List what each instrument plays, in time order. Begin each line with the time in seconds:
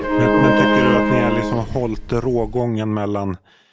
0.00 cello G#3, horn G#3, saxophone D#4, oboe C5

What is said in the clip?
Men, men tycker du att ni har liksom hållit rågången mellan